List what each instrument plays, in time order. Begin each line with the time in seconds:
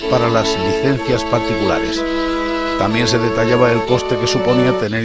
0.00 bassoon A2, viola C#4, flute E4, violin A4
0.95 bassoon A3, viola E4, flute A4, violin C#5
1.94 bassoon G#3, flute B4, violin E5
2.90 bassoon A3, flute A4, violin C#5
3.84 bassoon G#3, viola F#4, violin D5
4.35 bassoon F#3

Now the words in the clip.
para las licencias particulares. También se detallaba el coste que suponía tener